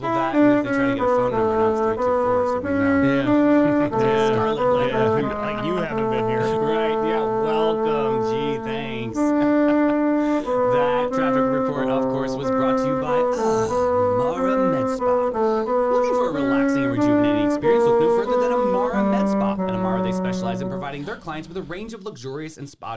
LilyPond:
\new Staff \with { instrumentName = "bassoon" } { \time 4/4 \tempo 4 = 92 e'8 d'8 cis'8 b8 a4 b4 | cis'4 d'4 a4 b8 a8 | gis4 a2.~ | a2 d'2 |
b4 c'4 c4 c'4 | b8 a8 b4 c'4 b8 a8 | b4 cis'4 d'4 ais4 | b4 g4 fis2 | }